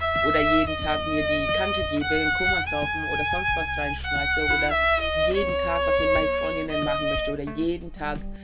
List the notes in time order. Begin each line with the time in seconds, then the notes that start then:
0.00 E5
0.66 D#5
2.00 F#5
2.65 G#5
4.03 F#5
4.69 E5
4.99 D#5
5.34 C#5
6.69 D#5